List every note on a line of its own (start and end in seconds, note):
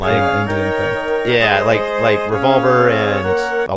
0.00 0.45 C#3
0.00 0.46 G#4
0.00 1.39 C#5
0.00 0.46 F5
0.46 0.92 D#4
0.46 1.38 A#4
0.46 1.38 G5
0.93 1.39 D#3
1.39 2.31 G#3
1.39 3.25 G#4
1.39 2.31 C5
1.39 2.31 D#5
2.31 2.75 C#4
2.31 3.66 C#5
2.31 3.22 F5
2.75 3.21 C4
3.22 3.66 A#3
3.22 3.66 A#4
3.22 3.66 F#5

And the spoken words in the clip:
like yeah, Indian thing. yeah, like like Revolver and a